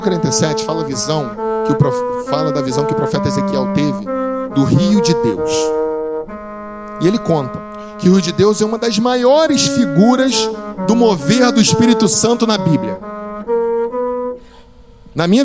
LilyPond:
\new Staff \with { instrumentName = "bassoon" } { \time 4/4 \tempo 4 = 134 a2 gis4 a4 | b4 c'4 a4 g4~ | g4 c'4 gis8 f8 ais4 | dis2 gis2~ |
gis1~ | gis4 cis'2 a8 gis8 | fis4 cis'4 a4 gis4 | fis4 gis4 ais4 b4 | }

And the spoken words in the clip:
47 fala, visão, que o, fala da visão que o profeta Ezequiel teve do rio de Deus. E ele conta que o rio de Deus é uma das maiores figuras do mover do Espírito Santo na Bíblia. Na minha